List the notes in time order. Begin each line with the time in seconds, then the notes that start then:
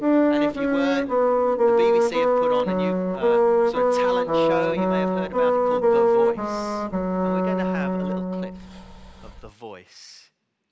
0.00 D4
0.54 C#4
1.08 B3
1.57 A#3
2.11 B3
2.65 F#3
3.20 A#3
3.72 B3
4.26 E3
4.75 F#3
5.32 B3
5.80 A#3
6.36 G#3
6.91 F#3